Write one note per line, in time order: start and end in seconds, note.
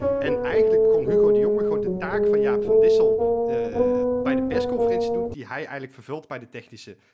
0.00 0.26 C#4
0.26 0.51 B3
0.51 1.05 A3
1.06 1.84 G#3
1.84 2.11 F#3
2.11 2.65 G#3
2.66 3.18 A3
3.18 3.71 A#3
3.74 4.24 B3
4.24 4.51 C4
4.51 4.77 B3
4.77 5.30 A#3